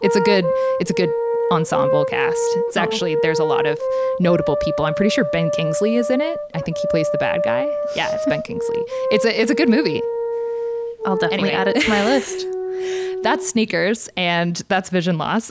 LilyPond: \new Staff \with { instrumentName = "horn" } { \time 4/4 \tempo 4 = 142 ais'4 c''4 ais'2 | c''4 ais'4. a'8 ais'4~ | ais'4 c''4 d''2~ | d''2.~ d''8 cis''16 d''16~ |
d''2. dis''4 | ais'4 c''4 ais'2~ | ais'2 a'4 ais'4 | a'8 g'8 fis'2. | }